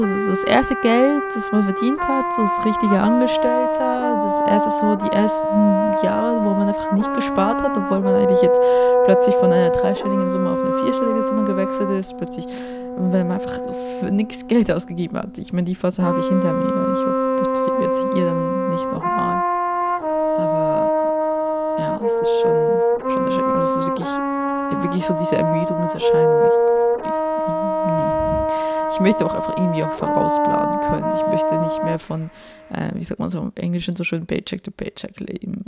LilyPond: \new Staff \with { instrumentName = "trombone" } { \time 4/4 \tempo 4 = 60 g'2 f'4 dis'4 | d'4 dis'2 cis'4 | b2 c'2 | b1 |
c'2. f'4 | dis'2 ais4 c'4 | cis'4 dis'4 ais4 dis'4~ | dis'2 d'4 dis'4 | }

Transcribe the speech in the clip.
Das, ist das erste Geld, das man verdient hat, so das richtige Angestellter, das erste so die ersten Jahre, wo man einfach nicht gespart hat, obwohl man eigentlich jetzt plötzlich von einer dreistelligen Summe auf eine vierstellige Summe gewechselt ist, plötzlich, wenn man einfach für nichts Geld ausgegeben hat. Ich meine, die Phase habe ich hinter mir. Ich hoffe, das passiert mir jetzt hier dann nicht nochmal. Aber ja, es ist schon, schon erschreckend. Und es ist wirklich, wirklich so diese Ermüdungserscheinung. Ich ich, nee. Ich möchte auch einfach irgendwie auch vorausplanen können. Ich möchte nicht mehr von, äh, wie sagt man so im Englischen so schön, Paycheck to Paycheck leben.